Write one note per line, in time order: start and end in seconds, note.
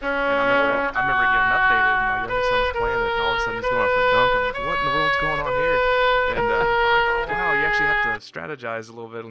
0.01 0.92 C#4
0.94 2.28 F#4
2.28 2.73 B4
2.74 3.62 A#4
3.62 4.53 B4
4.53 5.44 C#5
5.45 6.36 B4
6.36 7.26 A#4
7.27 8.18 G#4